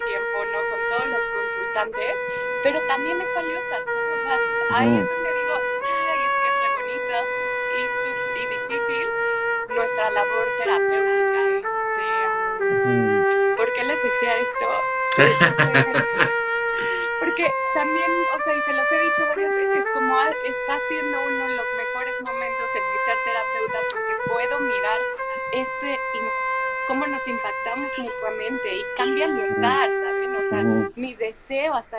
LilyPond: \new Staff \with { instrumentName = "trumpet" } { \time 4/4 \tempo 4 = 62 ais'2 b'2 | ais'4 b'4 cis''4 b'4~ | b'4 ais'4 b'4 g'4 | a'4 g'4 b'4 c''4 |
ais'2 c''4 d''4 | g'8 a'8 b'2 c''4~ | c''8 b'16 a'16 b'4 c''2~ | c''4 b'4 g'2 | }